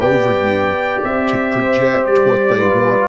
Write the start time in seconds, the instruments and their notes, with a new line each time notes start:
0.00 tuba B3, trombone G4, horn D5, trumpet G5
1.03 tuba C4, trumpet E5
1.58 horn C5
2.06 tuba G3, trumpet D5
2.57 trombone F4, horn B4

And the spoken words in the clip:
over you to project what they want